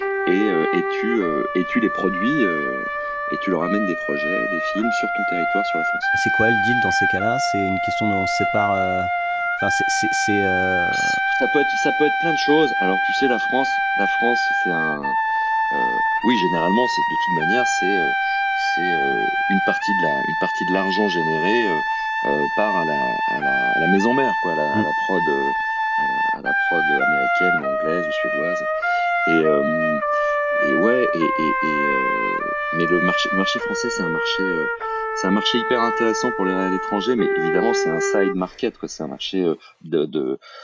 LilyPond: \new Staff \with { instrumentName = "trumpet" } { \time 4/4 \tempo 4 = 50 g'4 d''2 dis''4 | f''4 g''4 f''2 | g''1~ | g''8 a''4 ais''4 g''4.~ |
g''8 a''2. g''8 | a''2 g''8 f''8 dis''4 | f''8 dis''8 d''4 c''4 d''4 | ais'4 a'2 g'4 | }